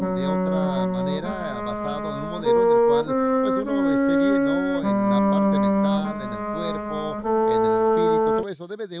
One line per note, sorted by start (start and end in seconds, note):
0.00 1.20 F#3
1.23 2.43 G#3
2.43 3.03 A#3
3.06 3.64 C4
3.64 4.82 C#4
4.82 6.02 G3
6.03 7.23 G#3
7.23 8.43 A3